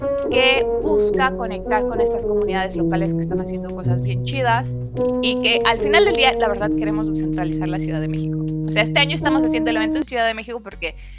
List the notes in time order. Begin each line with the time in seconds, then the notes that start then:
0.00 C#4
0.31 B3
0.55 A#3
0.84 G#3
1.11 F#3
1.65 B3
1.95 A#3
2.22 G#3
2.46 F#3
2.74 E3
3.30 F#3
3.84 B2
4.96 B3
5.49 A#3
5.78 G#3
6.06 A#3
6.59 D#3
9.22 D#4